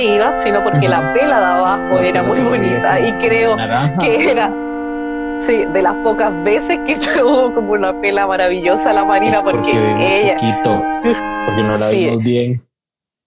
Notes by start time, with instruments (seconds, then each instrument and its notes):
0.00 bassoon C4, clarinet C4, oboe A4, flute F5
0.81 bassoon C3, oboe G4, flute E5
1.62 bassoon F3, oboe A4, flute F5
3.99 bassoon A#3, clarinet D4, oboe A#4
8.59 bassoon D#4, clarinet D#4, flute G5
9.39 bassoon D4, clarinet F4, flute G#5
10.21 bassoon D#4, clarinet D#4, flute G5
11.00 bassoon G#3, oboe C5, flute G#5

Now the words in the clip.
iba, sino porque la pela de abajo era muy bonita. y creo que era, Sí, de las pocas veces que tuvo como una pela maravillosa la Marina, porque, porque ella, poquito. porque no la vimos bien.